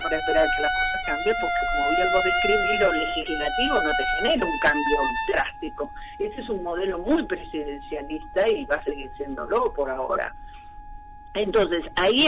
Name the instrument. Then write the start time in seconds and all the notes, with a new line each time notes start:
violin
0.00 F#5
1.03 F5
3.26 F#5
4.38 A5
5.44 G#5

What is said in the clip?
para esperar que las cosas cambien, porque como bien vos describís, lo legislativo no te genera un cambio drástico. Ese es un modelo muy presidencialista y va a seguir siéndolo por ahora. Entonces, ahí